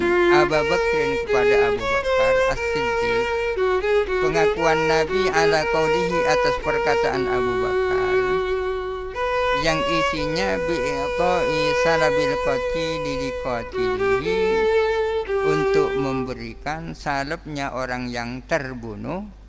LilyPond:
\new Staff \with { instrumentName = "violin" } { \time 4/4 \tempo 4 = 118 f'4 ais'4. gis'4 cis''8 | c''4 ais'2 fis'8 gis'8 | fis'8 gis'8 ais'4 fis'8 gis'8 ais'4 | b'4 ais'4 fis'2~ |
fis'2 b'4 cis''4 | b'1~ | b'2. fis'8 g'8 | a'2 g'2 | }